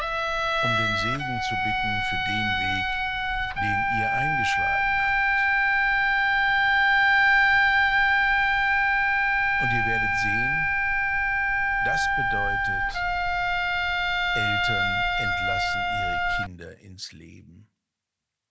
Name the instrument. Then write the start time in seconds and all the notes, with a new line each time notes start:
oboe
0.00 E5
1.18 F#5
3.56 G5
12.94 F5